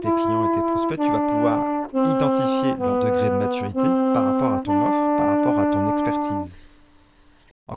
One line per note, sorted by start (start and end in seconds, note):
0.00 0.92 E4
0.94 1.86 D4
1.90 2.77 C4
2.77 3.69 B3
3.71 4.64 C4
4.64 6.48 D4